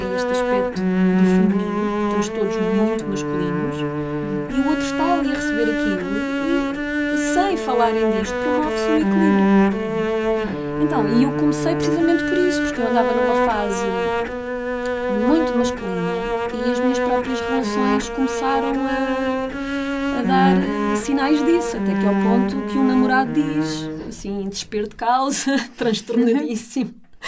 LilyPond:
\new Staff \with { instrumentName = "cello" } { \time 4/4 \tempo 4 = 80 b4 fis4 gis4 a4 | d2 cis'4 d'4 | cis'4 d'4 a4 b8 a8 | g4 a4 d2 |
d'4 b4 ais4 b4~ | b4 ais4 b4 ais8 gis8 | ais4 c'4 cis'4 fis8 gis8 | ais4 g4 gis4 dis4 | }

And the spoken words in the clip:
é este aspecto do feminino. Estamos todos muito masculinos e o outro está ali a receber aquilo e, e sem falarem disto, promove-se um equilíbrio. Pronto. Então, e eu comecei precisamente por isso, porque eu andava numa fase muito masculina e as minhas próprias relações começaram a, a dar eh, sinais disso, até que ao ponto que um namorado diz, assim, em desespero de causa, transtornadíssimo,